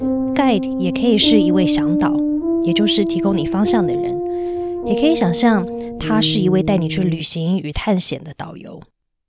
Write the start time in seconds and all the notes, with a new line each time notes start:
0.00 C4
1.22 D4
2.41 E4
3.63 F4
4.82 A#3
5.99 D#3